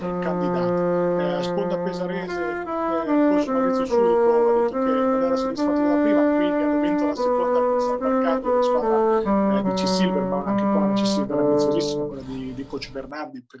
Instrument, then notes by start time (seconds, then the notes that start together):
bassoon
0.00 F3
2.26 F4
2.65 E4
3.06 D4
3.45 C4
3.89 A#3
4.71 C4
5.56 D4
7.15 B3
7.99 C4
8.42 B3
8.80 A3
9.24 G3
9.62 F#3
10.45 G3
11.27 D3